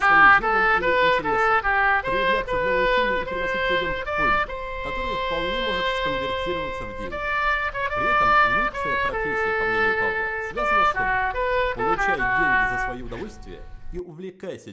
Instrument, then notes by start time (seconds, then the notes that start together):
oboe
0.00 G4
0.41 A4
0.81 B4
1.23 A4
1.62 G4
2.03 C5
2.47 B4
3.26 C5
4.05 D5
4.48 C5
7.10 D5
7.73 C#5
7.89 D5
8.73 C#5
9.11 A4
10.56 D5
10.94 F#4
11.34 B4
11.78 A4
11.96 G4
12.17 F#4